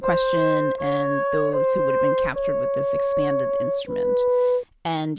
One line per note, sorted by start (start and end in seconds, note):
0.01 0.78 C5
0.78 1.52 C#5
1.52 2.29 C5
2.32 3.86 C#5
3.86 4.63 B4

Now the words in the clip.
question and those who would have been captured with this expanded instrument. And